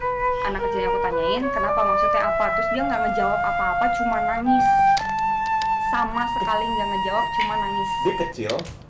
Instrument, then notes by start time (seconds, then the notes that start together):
flute
0.00 B4
0.58 A#4
1.10 B4
1.41 C#5
1.67 D5
2.21 E5
2.77 F5
4.44 G5
4.97 A5
6.12 A#5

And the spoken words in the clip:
anak kecil yang aku tanyain kenapa maksudnya apa terus dia nggak ngejawab apa-apa cuma nangis sama sekali nggak ngejawab cuma nangis Dia kecil.